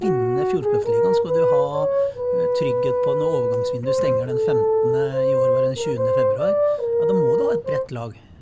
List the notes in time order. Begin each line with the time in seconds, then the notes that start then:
0.01 F#4
0.62 G#4
0.85 A#4
1.26 B4
1.70 C#5
2.15 B4
3.83 C5
4.26 A4
5.11 C5
5.76 A#4
5.96 C5
6.37 D5
6.78 A#4
7.64 C5